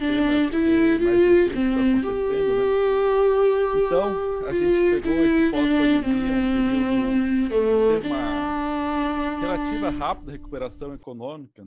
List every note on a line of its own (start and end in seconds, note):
0.00 0.50 D4
0.52 1.00 E4
1.00 1.50 F4
1.55 2.02 C4
2.02 4.50 G4
4.50 5.00 F4
5.04 5.53 E4
5.53 6.02 D4
6.02 7.50 C4
7.50 8.00 A3
8.03 10.03 D4